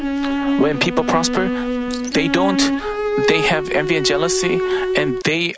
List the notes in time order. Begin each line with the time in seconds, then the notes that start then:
0.00 C#4
0.72 B3
2.12 C#4
2.80 G#4
3.50 F#4